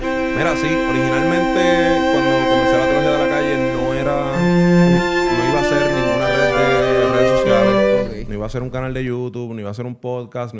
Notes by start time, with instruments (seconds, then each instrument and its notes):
0.00 cello C4, viola E4, violin C5 G5
4.32 cello F3, viola F4, violin A5
4.98 cello F4
5.26 cello E4
5.58 cello D4, violin D5
5.91 cello C4
6.17 cello B3, viola G4, violin G5
6.52 violin F5
6.81 cello C4, violin D#5
7.13 violin C5
7.43 cello G3, violin D5
7.77 violin B4